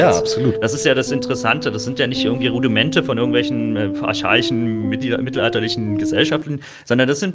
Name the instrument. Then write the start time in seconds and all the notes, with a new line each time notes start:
tuba
0.00 A3
1.05 B3
2.14 C4
3.19 D4
4.29 E4
4.81 C4
5.33 F4
5.86 D#4